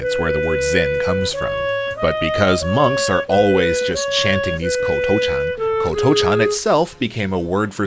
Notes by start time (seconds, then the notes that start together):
0.00 B4
1.32 C#5
1.96 D#5
2.60 C#5
3.28 B4
3.94 C#5
4.61 B4
5.57 A4
5.91 G#4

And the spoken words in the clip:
It's where the word Zen comes from. But because monks are always just chanting these koto-chan, koto-chan itself became a word for